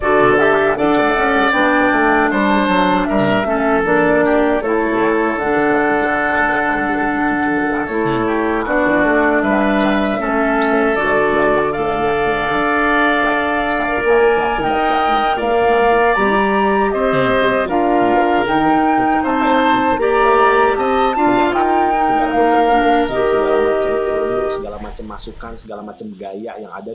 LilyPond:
<<
  \new Staff \with { instrumentName = "flute" } { \time 4/4 \tempo 4 = 78 d''8 e''8 fis''4 g''4 a''4 | e''4 d''4 cis''4 fis''4~ | fis''2~ fis''16 cis''4 d''8.~ | d''16 e''2 d''4 f''8.~ |
f''2~ f''16 gis''8. g''4 | f''4 ais''4 dis''4 f''4 | g''4 a''4 ais''4 a''4 | g''4 f''4 dis''2 | }
  \new Staff \with { instrumentName = "oboe" } { \time 4/4 a'4 d''2 c''4 | ais'8 a'4 g'8 a'2~ | a'2~ a'8. g'8 fis'8.~ | fis'16 b'4 a'2 d''8.~ |
d''2. dis''4 | d''2 c''4 ais'4~ | ais'4 c''4 d''4 dis''8 f''8 | ais'1 | }
  \new Staff \with { instrumentName = "clarinet" } { \time 4/4 fis'8 g'8 a'4 d'2~ | d'8 cis'8 d'4 e'4 d'4~ | d'2~ d'16 e'4 d'8.~ | d'4~ d'16 cis'4 fis'4 a'8.~ |
a'2 ais'2~ | ais'4 g'2 f'4 | dis'2 g'4. f'8~ | f'8 dis'4 d'8 g'2 | }
  \new Staff \with { instrumentName = "bassoon" } { \time 4/4 d4 d'8 cis'8 b8 a8 g8 fis8 | g8 a8 ais4 a4 d4~ | d2~ d16 a4 b8 a16~ | a16 g4 a4 d4.~ d16~ |
d16 d'2 ais8. dis'4 | ais4 g4 c'4 d'4 | dis'4 c'4 ais4 c'8 d'8 | dis'4 ais4 dis2 | }
>>